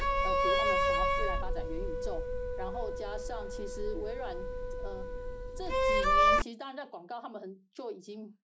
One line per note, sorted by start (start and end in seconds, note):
0.00 1.42 C#5
1.42 5.70 B4
5.70 6.03 C5
6.03 6.39 D5